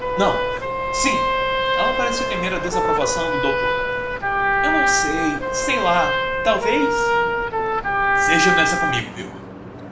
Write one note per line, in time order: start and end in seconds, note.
0.00 0.60 B4
0.60 2.70 C5
2.71 2.99 A4
2.99 4.19 B4
4.21 5.40 G4
5.40 6.60 C5
6.61 7.51 A#4
7.51 7.81 A4
7.83 9.02 G4